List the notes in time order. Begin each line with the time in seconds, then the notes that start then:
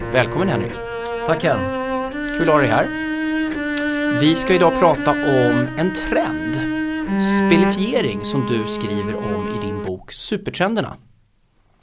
0.00 A#2
0.73 A#3
1.41 C4
2.12 D4
2.81 D#4
3.54 D4
4.24 C4
4.95 D4
5.65 D#4
7.07 G3
7.74 G#3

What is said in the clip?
Välkommen Henrik. Tack Ken. Kul att ha dig här. Vi ska idag prata om en trend. Spelifiering som du skriver om i din bok Supertrenderna.